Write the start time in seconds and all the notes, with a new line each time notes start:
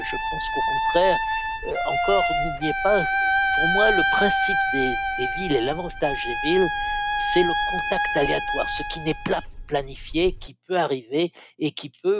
0.00 A5
1.74 F5
2.59 G5
6.01 G#5